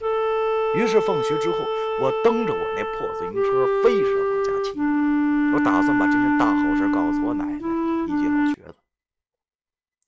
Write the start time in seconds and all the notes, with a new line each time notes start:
0.00 A4
3.33 G4
4.75 D4
7.60 E4
8.07 D4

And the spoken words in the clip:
于是放学之后，我蹬着我那破自行车飞似的往家骑，我打算把这件大好事告诉我奶奶以及老瘸子。